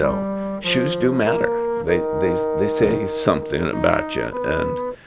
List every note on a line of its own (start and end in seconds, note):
0.00 0.61 G3
0.63 1.24 F3
1.24 1.85 A#3
1.85 3.69 D#3
3.70 4.31 D#4
4.31 4.92 B3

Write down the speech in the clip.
know, shoes do matter. They they they say something about you, and